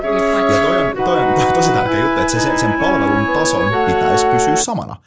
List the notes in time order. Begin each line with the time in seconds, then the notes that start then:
0.00 C#4 G#4 C#5 E5
0.92 D#4 F#4 B4 F#5
1.84 E4 G#5
2.34 D#4
2.78 C#4 C#5
3.25 B3
3.69 A3 F#4 F#5